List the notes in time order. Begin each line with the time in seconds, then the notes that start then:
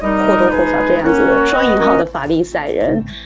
0.00 G3 D#4 A#4 D#5
0.50 G#3 G#4 B4
1.01 A#3 C#4 F#4 C#5
1.52 B3 D#5
1.77 A#3 C#4